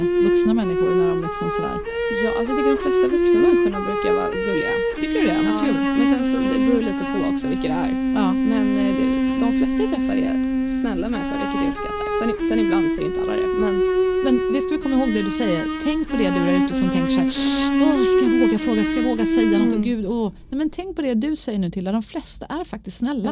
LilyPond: \new Staff \with { instrumentName = "viola" } { \time 4/4 \tempo 4 = 97 f'4 fis'4 gis'4 ais'4 | gis'8 fis'8 f'4 gis'4 ais'4 | dis'4 cis'4 c'4 cis'4 | c'1~ |
c'2 cis'4 gis'4 | e'4 fis'2. | dis'2 cis'4 c'4 | cis'4 fis'8 e'8 dis'4 e'4 | }